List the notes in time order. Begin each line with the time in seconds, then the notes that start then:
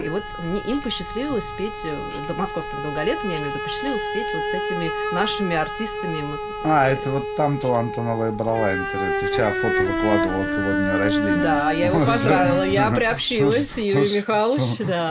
0.00 G#4
8.56 G4
9.42 F#4
9.85 E4
10.27 D4
11.99 C#4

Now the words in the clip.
И вот им посчастливилось спеть, э, да, московским долголетом, я имею в виду, посчастливилось спеть вот с этими нашими артистами. А, это вот там-то у Антонова и брала интервью. Ты вчера фото выкладывала к его дню рождения. Да, я его поздравила, я приобщилась, Юрий Михайлович, да.